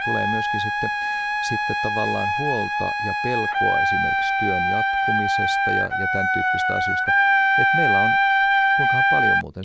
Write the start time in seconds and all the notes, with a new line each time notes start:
0.00 G#5
3.53 G5
5.89 F#5
7.06 G5